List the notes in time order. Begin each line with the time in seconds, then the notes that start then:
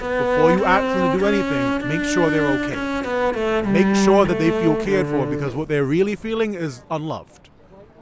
0.00 B3
0.58 C4
1.20 C#4
1.80 D4
2.74 C#4
3.04 B3
3.34 A3
3.63 G3
4.27 A3
4.85 D3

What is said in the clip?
Before you ask them to do anything, make sure they're okay. Make sure that they feel cared for because what they're really feeling is unloved.